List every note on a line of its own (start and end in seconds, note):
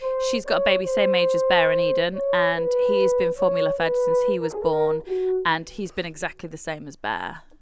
0.00 0.42 C5
0.44 0.83 C#5
0.83 2.09 C5
2.12 2.54 C#5
2.54 3.36 B4
3.36 3.78 C#5
3.78 4.40 B4
4.40 4.51 A#4
4.53 4.61 G#4
4.61 5.03 A#4
5.06 5.48 F#4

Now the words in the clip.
she's got a baby same age as Bear and Eden, and he's been formula fed since he was born, and he's been exactly the same as Bear.